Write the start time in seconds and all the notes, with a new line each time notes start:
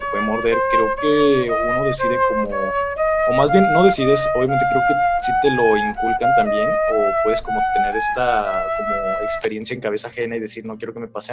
0.00 C#5
0.50 C5
0.96 C#5
1.47 D#5
1.98 C5
2.50 C#5
2.96 D#5
3.47 F5
3.97 D#5
4.47 F5
5.21 F#5
5.43 G#5
5.95 F#5
6.21 F5
6.44 D#5
6.91 E5
7.45 F#5
7.92 G#5
8.17 F#5
8.43 E5